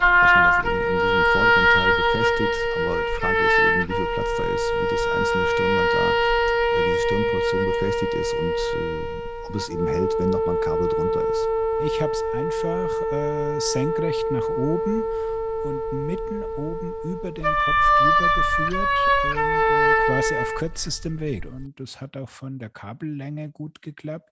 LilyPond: \new Staff \with { instrumentName = "oboe" } { \time 4/4 \tempo 4 = 93 f'4 ais'2.~ | ais'4 a'4 ais'2~ | ais'1~ | ais'2. a'4~ |
a'1~ | a'1~ | a'2. d''4~ | d''4 cis''4 a'2 | }